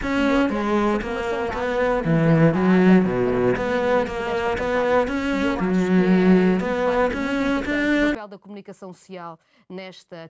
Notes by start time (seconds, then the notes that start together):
0.02 C#4
0.49 G#3
1.01 A#3
1.53 B3
2.04 E3
2.54 F#3
3.04 B2
3.56 B3
4.07 A#3
4.57 B3
5.07 C#4
5.59 F#3
6.59 B3
7.13 C#4
7.65 D4